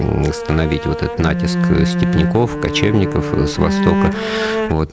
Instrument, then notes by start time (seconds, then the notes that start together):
cello
0.00 A#3
1.17 F3
2.36 D3
3.57 G3
4.12 A3